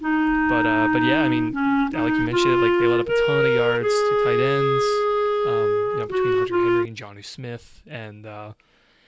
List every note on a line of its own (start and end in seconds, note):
0.00 1.52 D#4
1.52 1.90 C#4
1.90 2.28 D#4
2.30 3.05 F4
3.05 3.80 A#4
3.80 6.08 G#4
6.09 6.47 F#4
6.49 6.85 F4